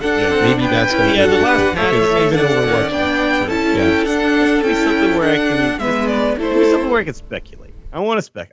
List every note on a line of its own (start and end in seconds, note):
0.00 0.89 D4
0.00 0.29 D4
0.00 0.58 A4
0.00 0.58 F#5
0.29 0.58 C4
0.59 0.89 B3
0.59 1.16 B4
0.59 1.18 G5
0.90 1.16 C#4
0.90 1.19 E4
1.16 1.74 D4
1.16 1.45 F#4
1.16 1.45 A4
1.16 1.76 F#5
1.45 1.74 G4
1.45 1.75 B4
1.75 2.32 A3
1.75 2.89 A4
1.75 2.32 C#5
1.75 2.32 E5
2.32 2.61 D4
2.32 3.46 D5
2.32 2.90 F#5
2.65 2.91 C#4
2.89 3.48 B3
2.89 3.47 D4
2.89 3.49 G5
3.46 4.06 C#4
3.46 4.06 E4
3.46 5.76 A4
3.46 3.77 A5
3.78 4.05 G5
4.05 4.62 D4
4.05 4.64 D4
4.05 4.62 F#5
4.62 5.19 C#4
4.62 5.21 E4
4.62 5.20 G5
5.21 5.78 D4
5.21 5.78 F#5
5.78 6.36 G#3
5.78 6.38 B3
5.78 6.38 B4
5.78 6.07 E5
6.07 6.36 D5
6.37 6.95 A3
6.37 6.95 E4
6.37 6.96 A4
6.37 6.99 C5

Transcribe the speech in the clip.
Yeah, Maybe that's going to yeah, be the big last thing, patch would because make even sense, Overwatch too. is sure. yeah. But just just give me something where I can just give me something where I can speculate. I want to spec.